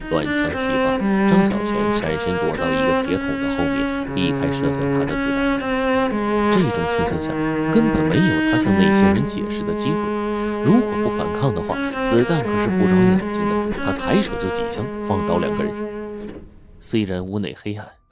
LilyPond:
\new Staff \with { instrumentName = "cello" } { \time 4/4 \tempo 4 = 118 dis'8 d'8 c'4 g4 gis4 | ais4 c'4 cis'2 | cis2 cis'4 c'4 | gis4 ais4 dis2 |
dis'4 g4 gis2~ | gis2. cis'8 c'8 | ais8 gis8 fis4 gis4 cis'8 c'8 | ais4 gis2. | }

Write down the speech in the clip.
乱枪齐发，张小泉闪身躲到一个铁桶的后面，避开射向他的子弹。这种情形下，根本没有他向那些人解释的机会。如果不反抗的话，子弹可是不长眼睛的。他抬手就几枪放倒两个人。虽然屋内黑暗，